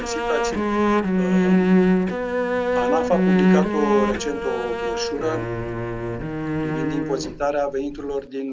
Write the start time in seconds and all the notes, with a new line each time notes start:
0.00 A#3
0.55 G#3
1.03 F#3
2.10 B3
3.11 F#3
3.63 G#3
4.16 A#3
5.20 A#2
6.20 D#3